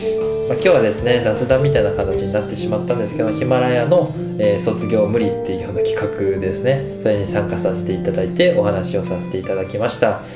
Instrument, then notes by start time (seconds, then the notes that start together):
tuba
0.00 A3
1.04 A#3
1.56 A3
2.07 G3
2.58 F3
3.11 D#3
4.14 F3
5.20 A#3
5.73 A3
6.22 G3
7.27 F3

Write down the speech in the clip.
ま、今日はですね雑談みたいな形になってしまったんですけどヒマラヤの、えー、卒業無理っていうような企画ですね。それに参加させていただいてお話をさせていただきました。